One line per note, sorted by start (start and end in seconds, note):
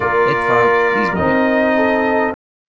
0.00 1.17 A#3
0.00 1.16 F4
0.00 1.76 A#4
0.00 1.15 D5
1.15 2.34 C4
1.15 2.34 D#4
1.15 2.33 D#5
1.76 2.34 A4